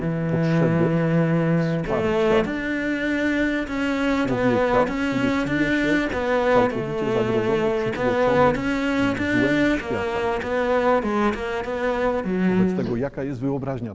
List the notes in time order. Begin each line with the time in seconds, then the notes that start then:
0.00 E3
1.86 A3
2.44 D4
3.67 C#4
4.28 B3
4.87 C#4
5.47 D4
6.13 B3
6.70 A3
7.96 B3
8.55 C#4
9.17 D4
9.79 A#3
10.42 B3
11.03 G#3
11.34 A#3
11.64 B3
12.24 F#3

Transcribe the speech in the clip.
potrzeby wsparcia człowieka, który czuje się całkowicie zagrożony, przytłoczony mm, złem świata. Wobec tego, jaka jest wyobraźnia